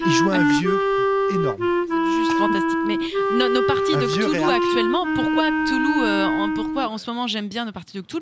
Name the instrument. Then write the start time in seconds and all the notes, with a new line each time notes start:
clarinet
0.00 E4
0.30 D4
0.62 G4
1.57 F4
1.86 E4
3.11 G4
4.40 F4
5.00 D#4